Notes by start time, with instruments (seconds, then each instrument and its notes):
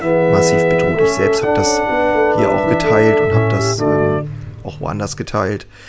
0.00 tuba E3, trombone B3, horn G#4, trumpet E5
0.94 tuba A3, trombone C#4, horn A4
1.42 trombone D4, tuba D4, trumpet F#5
1.63 tuba C#4
1.88 tuba B3, horn B4
2.13 tuba A3
2.36 tuba G3, trumpet E5
2.63 tuba E3
2.82 tuba A3, horn A4
3.29 tuba A2, trombone C#4
3.54 horn G4
3.76 tuba D3, trombone A3, horn F#4, trumpet D5